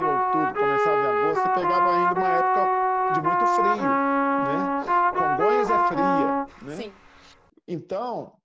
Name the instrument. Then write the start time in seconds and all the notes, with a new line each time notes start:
trombone
0.00 F#4
0.55 G#4
1.34 F#4
1.62 F4
2.15 F#4
3.24 F4
3.78 C#4
4.86 F4
5.14 F#4
5.39 G#4
5.68 F4
5.93 C#4